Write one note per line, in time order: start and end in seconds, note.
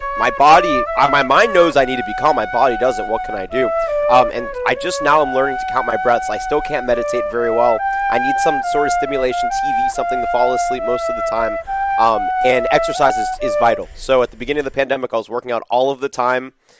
0.00 0.41 C#5
0.46 0.86 D5
0.86 1.29 E5
1.29 1.73 C#5
1.75 3.47 F#5
3.49 3.87 E5
3.87 4.30 D5
4.33 4.53 C#5
4.53 4.74 B4
4.74 5.17 C#5
5.17 6.90 F#5
6.90 7.33 D5
7.36 7.78 E5
7.78 8.63 G5
8.63 9.05 F5
9.05 9.26 E5
9.29 9.49 F5
9.49 9.92 G5
9.94 10.76 F5
10.76 11.63 E5
11.66 12.09 G5
12.11 12.53 F#5
12.53 12.93 E5
12.93 13.36 F#5
13.39 13.82 D5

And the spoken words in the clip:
my body, my mind knows I need to be calm. My body doesn't. What can I do? Um, and I just now I'm learning to count my breaths. I still can't meditate very well. I need some sort of stimulation, TV, something to fall asleep most of the time. Um, and exercise is, is vital. So at the beginning of the pandemic, I was working out all of the time.